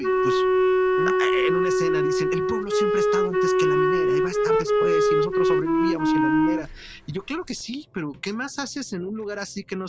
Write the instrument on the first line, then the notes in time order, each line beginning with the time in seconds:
clarinet
0.00 F#4
2.66 G#4
3.29 F#4
4.30 G#4
4.46 A4
4.64 G#4
5.29 F#4
5.62 E4
5.94 D#4